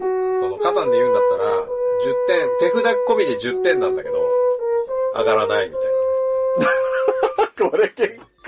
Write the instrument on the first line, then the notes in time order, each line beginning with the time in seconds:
horn
0.00 F#4
0.56 G#4
0.82 B4
1.38 A#4
1.67 B4
3.46 F#4
4.03 B4
4.58 A#4
4.87 C5
5.16 A4
5.40 A#4
5.72 C5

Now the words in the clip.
そのカタンで言うんだったら、10点、手札込みで10点なんだけど、上がらないみたいなね。これ結